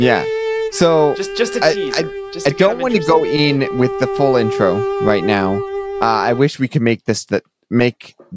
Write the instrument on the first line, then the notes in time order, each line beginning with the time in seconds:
violin
0.00 A4
0.71 G4
2.88 A4
3.58 G4